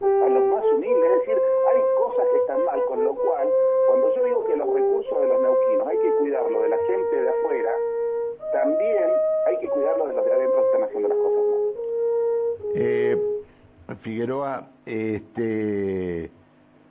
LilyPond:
\new Staff \with { instrumentName = "horn" } { \time 4/4 \tempo 4 = 143 g'4. a'8 b'4 c''4~ | c''4 b'4 c''8 b'8 a'8 b'8 | c''2 b'8 a'8 g'4 | c''2 a'4 ais'4~ |
ais'1 | dis''2. cis''4 | c''2 gis'2 | ais'2 gis'2 | }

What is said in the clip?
a los más humildes, es decir, hay cosas que están mal, con lo cual, cuando yo digo que los recursos de los neuquinos hay que cuidarlo de la gente de afuera, también hay que cuidarlo de los de adentro que están haciendo las cosas mal. Eh, Figueroa, este,